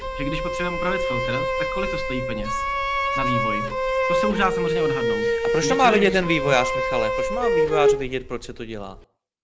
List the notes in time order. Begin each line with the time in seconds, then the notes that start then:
0.00 C5
2.45 C#5
3.70 C5
4.33 A#4
6.21 C5
7.41 A#4
7.69 G#4